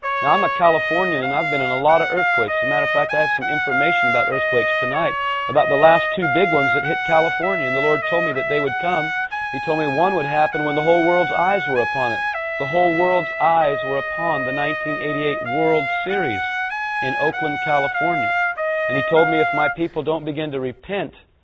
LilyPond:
\new Staff \with { instrumentName = "trumpet" } { \time 4/4 \tempo 4 = 97 cis''4 dis''4 f''4 fis''8 f''8 | dis''4 gis''8 fis''8 f''4 dis''4 | cis''4 dis''4 f''4 fis''4 | e''4 dis''8 e''8 fis''4 gis''4~ |
gis''4 fis''2 gis''4 | e''2 dis''2~ | dis''4 f''4 fis''4 gis''4 | fis''4 f''4 dis''4 f''4 | }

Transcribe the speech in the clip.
Now, I'm a Californian and I've been in a lot of earthquakes. As a matter of fact, I have some information about earthquakes tonight, about the last two big ones that hit California. And the Lord told me that they would come. He told me one would happen when the whole world's eyes were upon it. The whole world's eyes were upon the 1988 World Series in Oakland, California. And He told me if my people don't begin to repent,